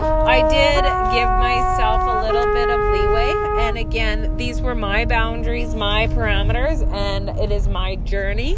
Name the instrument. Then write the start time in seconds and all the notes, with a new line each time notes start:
trombone
0.00 D#4
0.75 F#4
2.28 G#4
3.73 D#4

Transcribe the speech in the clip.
I did give myself a little bit of leeway. And again, these were my boundaries, my parameters, and it is my journey.